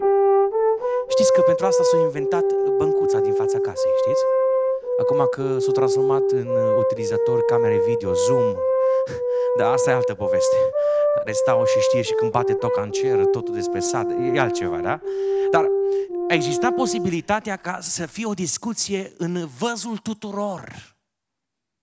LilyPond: \new Staff \with { instrumentName = "horn" } { \time 4/4 \tempo 4 = 112 g'4 a'8 b'8 c''4 b'4 | g'2. c''4~ | c''4 b'4 g'2 | c''4 ais'2 b'4 |
c''4 b'2 c''4 | d''4 c''4. a'8 g'8 b'8 | g'4 f'2. | g'2 f'2 | }